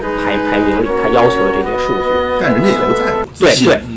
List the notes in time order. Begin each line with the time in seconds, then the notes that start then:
0.00 G#3 D#4 G#4 B4
0.82 A#3 C#4 F#4 C#5
1.62 B3 D#5
2.43 G#3 G#4 E5
2.86 A4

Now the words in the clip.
排排名里他要求的这些数据。但人家也不在乎，对对，